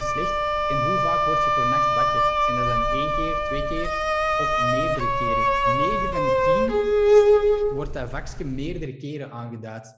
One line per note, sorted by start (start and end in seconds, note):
0.00 3.84 D5
3.84 4.98 D#5
4.99 6.12 C#5
6.12 6.68 C5
6.68 7.83 G#4